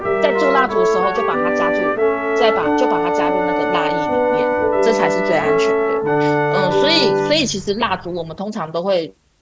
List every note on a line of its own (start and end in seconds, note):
0.00 0.68 G3
0.00 0.33 G4
0.00 0.67 A#4
0.00 0.69 E5
0.34 0.67 F4
0.67 1.32 A3
0.67 0.99 E4
0.67 1.34 A4
0.67 1.32 C#5
1.01 1.15 F#4
1.15 1.97 G4
1.32 1.95 B3
1.32 1.98 D4
1.32 1.97 D5
1.95 2.60 A3
1.95 2.62 C#4
1.95 4.09 A4
1.95 2.62 E5
2.62 5.39 D4
2.62 3.25 D4
2.62 4.71 F#5
3.25 4.07 C#4
4.09 4.57 B3
4.09 5.38 B4
4.59 4.73 A3
4.71 5.38 G3
4.71 6.02 E5
5.38 6.02 A3
5.38 6.04 C#4
5.38 6.68 A4
6.02 6.67 D3
6.02 7.37 D4
6.02 6.69 F#5
6.69 7.36 G3
6.69 7.35 G4
6.69 7.34 B4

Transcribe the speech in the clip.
在做蜡烛的时候就把它加入，再把就把它加入那个蜡液里面，这才是最安全的。嗯，所以所以其实蜡烛我们通常都会。